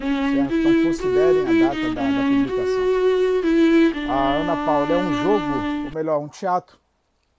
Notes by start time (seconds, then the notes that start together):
0.00 C#4
0.49 E4
0.99 F#4
1.46 E4
1.71 D#4
1.96 C#4
2.48 F#4
3.43 E4
3.93 D4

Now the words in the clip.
certo? Então considerem a data da, da publicação. A Ana Paula é um jogo, ou melhor, um teatro.